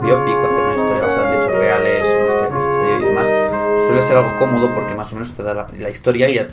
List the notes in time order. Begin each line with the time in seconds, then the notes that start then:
0.00 C#3 F4 G#4 C#5
0.49 C#4
0.74 C4 D#4
0.97 A#3 C#4 C#5 F#5
1.24 G#3 F5
1.48 F#3 A#4 D#5
1.97 G#3 G#4 C5
2.27 F#4
2.49 C#3 F4 G#4 C#5
2.99 G3 D#4 A#4 D#5
3.48 G#3 G#4 C5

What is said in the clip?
biopic hacer una historia basada en hechos reales, una historia que sucedió y demás, suele ser algo cómodo porque más o menos te da la, la historia y ya